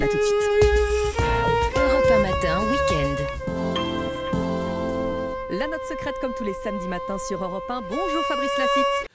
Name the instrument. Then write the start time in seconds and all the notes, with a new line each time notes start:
violin
0.00 G#4
1.14 A#4
1.72 C5
2.26 C#5
3.39 C5
7.91 C#5